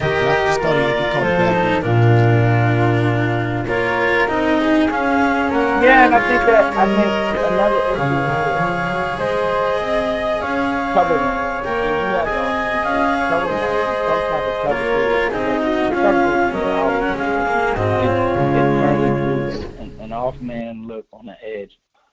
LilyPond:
<<
  \new Staff \with { instrumentName = "clarinet" } { \time 4/4 \tempo 4 = 98 dis''4 d''4 c''4 ais'4~ | ais'2 cis''4 dis''4 | f''4 fis''4 f''4 dis''4~ | dis''4 f''2 dis''4~ |
dis''4 f''2 g''4 | gis''4 f''4 dis''2 | cis''4 dis''4 f''4 dis''8 f''16 fis''16 | f''4 dis''8 cis''2~ cis''8 | }
  \new Staff \with { instrumentName = "flute" } { \time 4/4 ais'2 a'4 f'4~ | f'2 ais'4. gis'8~ | gis'4 ais'8 c''8 cis''2 | c''4 cis''2 c''4 |
dis''4 cis''2. | dis''4. cis''8 c''2 | ais'4 gis'8 fis'8 f'4 ais'4 | gis'4 fis'8 f'2~ f'8 | }
  \new Staff \with { instrumentName = "cello" } { \time 4/4 g'4 f'4. dis'8 d'4~ | d'2 f'4 dis'4 | cis'4. dis'8 f'8 cis'8 ais'4 | gis'1~ |
gis'2. ais'4 | gis'1 | f'4 dis'4 cis'2~ | cis'8 ais8 c'4 gis2 | }
  \new Staff \with { instrumentName = "double bass" } { \time 4/4 dis4 ais4 f4 ais,4~ | ais,2 ais4 c'4 | cis'4 ais4 gis4 g4 | gis4 cis8 dis8 f8 fis8 gis4 |
c'4 cis'4 c'4 ais4 | c'4 cis'4 gis2 | ais4 c'4 cis'4 fis4 | gis4 gis,4 cis2 | }
>>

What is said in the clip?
And I just thought he, he called a bad game, Foots. I just do. Yeah, and I think that I think another issue is this. Cover one. And you have the all twenty two. Cover one and some type of cover three, which ends up the cover three to me is always it's, it's man. It it turns into an, an, an off man look on the edge.